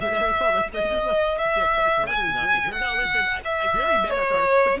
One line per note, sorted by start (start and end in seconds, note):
0.00 0.68 E5
0.73 1.38 D#5
1.38 2.06 E5
2.06 2.71 G#5
2.71 3.40 F#5
3.44 4.09 E5
4.09 4.78 C#5